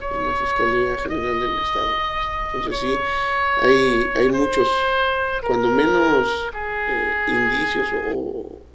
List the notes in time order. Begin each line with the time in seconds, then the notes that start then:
0.00 C#5
1.09 D#5
2.70 C#5
4.32 C5
5.42 A#4
6.53 G#4